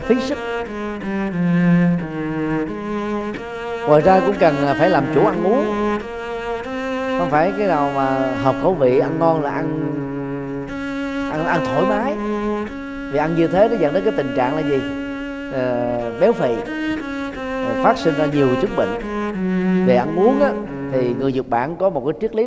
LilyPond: \new Staff \with { instrumentName = "cello" } { \time 4/4 \tempo 4 = 90 c'8 ais8 gis8 g8 f4 dis4 | gis4 ais4 c'8 cis'8 dis'8 dis8 | gis4 ais4 c'4 cis'4~ | cis'4 cis2. |
cis'4 c'4 gis4 cis'4~ | cis'1 | ais4 dis'8 cis'8 c'4 cis'8 c'8 | ais8 gis8 fis4 gis4 cis4 | }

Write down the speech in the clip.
phí sức. Ngoài ra cũng cần phải làm chủ ăn uống. Không phải cái nào mà hợp khẩu vị ăn ngon là ăn ăn ăn thoải mái. Vì ăn như thế nó dẫn đến cái tình trạng là gì? À, béo phì. Ờ, phát sinh ra nhiều chứng bệnh. Về ăn uống á, thì người Nhật Bản có một cái triết lý